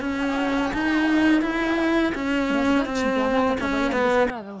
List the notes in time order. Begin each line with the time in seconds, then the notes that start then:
0.00 C#4
0.73 D#4
1.41 E4
2.14 C#4
2.85 C4
3.60 C#4
3.91 B3